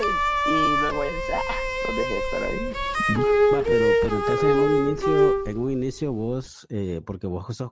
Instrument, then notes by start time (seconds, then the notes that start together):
viola
0.00 D5
0.90 C5
2.74 C#5
2.94 D#5
3.15 G#4
3.65 A#4
4.08 G#4
5.01 G4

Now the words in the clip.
Y, y luego ella dice, ah, lo dejé estar ahí. Va, pero, pero entonces en un inicio, en un inicio vos, eh, porque vos sos